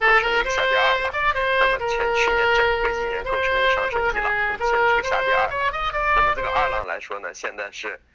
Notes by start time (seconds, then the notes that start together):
0.00 A4
0.21 A#4
0.44 C5
1.13 D5
1.34 C5
1.79 A#4
3.25 C5
3.92 A#4
4.13 G#4
4.59 A#4
5.03 C5
5.50 C#5
5.72 D#5
5.92 D5
6.36 C5